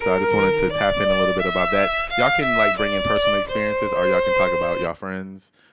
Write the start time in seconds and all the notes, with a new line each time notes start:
0.00 A#4
0.69 D5
1.39 E5
2.10 F5
2.41 E5
2.77 D5
3.48 C5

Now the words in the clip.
So I just wanted to tap in a little bit about that. Y'all can like bring in personal experiences, or y'all can talk about y'all friends